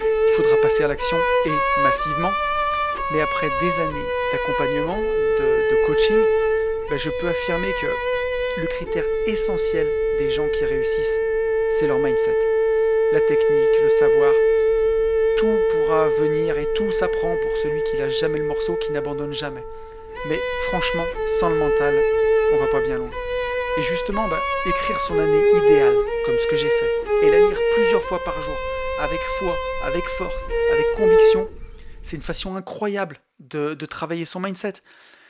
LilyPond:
\new Staff \with { instrumentName = "viola" } { \time 4/4 \tempo 4 = 61 a'4 b'8 cis''8 d''4 cis''4 | b'4 a'2 b'4~ | b'4 a'2.~ | a'1~ |
a'1~ | a'8 b'4 a'2 b'8~ | b'8 cis''4 gis'4 ais'4 gis'8 | ais'8 c''2~ c''8 ais'8 a'8 | }